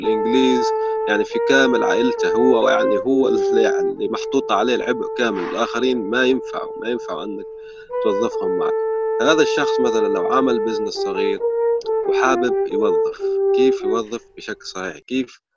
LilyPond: \new Staff \with { instrumentName = "horn" } { \time 4/4 \tempo 4 = 137 a'2. ais'4~ | ais'4 a'4 c''4 g'4~ | g'4 a'2.~ | a'1~ |
a'2 b'4 a'4~ | a'1~ | a'4 g'8 a'8 ais'4 a'8 g'8 | f'8 g'8 a'4 g'4. fis'8 | }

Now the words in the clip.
الإنجليز يعني في كامل عائلته هو يعني هو اللي اللي محطوط عليه العبء كامل. الآخرين ما ينفعوا ما ينفع إنك توظفهم معك. هذا الشخص مثلا لو عمل business صغير وحابب يوظف كيف يوظف بشكل صحيح؟ كيف